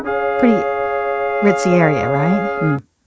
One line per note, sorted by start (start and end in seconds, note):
0.00 2.76 C#4
0.00 2.79 G#4
0.00 2.79 C#5
0.00 2.79 F5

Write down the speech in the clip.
Pretty ritzy area, right? Hmm.